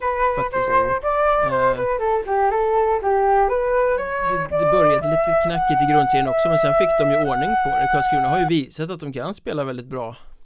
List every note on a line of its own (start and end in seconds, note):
0.00 0.50 B4
0.51 1.01 C5
1.02 1.50 D5
1.50 1.75 C5
1.75 1.99 B4
1.99 2.24 A4
2.26 2.50 G4
2.50 3.00 A4
3.02 3.48 G4
3.48 3.97 B4
3.97 4.47 C#5
4.50 5.00 D5
5.01 5.51 E5
5.51 6.25 F#5
6.25 7.24 E5
7.24 8.49 F#5